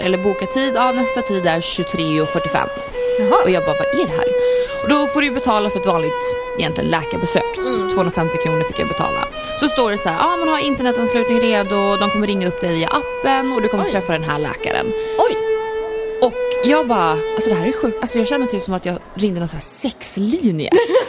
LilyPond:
\new Staff \with { instrumentName = "violin" } { \time 4/4 \tempo 4 = 103 c''2. cis''4~ | cis''4 b'4 cis''4 b'4 | cis''4 b'2. | ais'4 fis'4 b'4 cis''4 |
dis''4 cis''4. b'4. | cis''4 b'2.~ | b'4 a'2. | b'4 a'2 b'4 | }